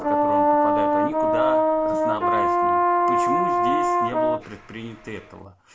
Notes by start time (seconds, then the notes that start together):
0.00 D4
1.11 D#4
2.20 F4
4.13 D#4